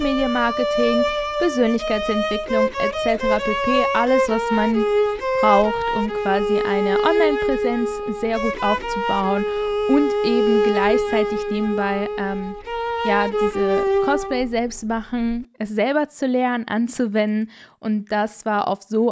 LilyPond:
\new Staff \with { instrumentName = "violin" } { \time 4/4 \tempo 4 = 133 d''1 | dis''4. c''8 cis''8 dis''8 c''8 cis''8~ | cis''4 c''8 ais'4 gis'4 c''8~ | c''8 ais'4 gis'2~ gis'8~ |
gis'2~ gis'8 cis''8 b'8 ais'8~ | ais'8 gis'2.~ gis'8~ | gis'1 | ais'4. gis'8 g'2 | }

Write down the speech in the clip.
Media Marketing, Persönlichkeitsentwicklung etc. pp. Alles, was man braucht, um quasi eine Online-Präsenz sehr gut aufzubauen und eben gleichzeitig nebenbei ähm, ja diese Cosplay selbst machen, es selber zu lernen, anzuwenden und das war auf so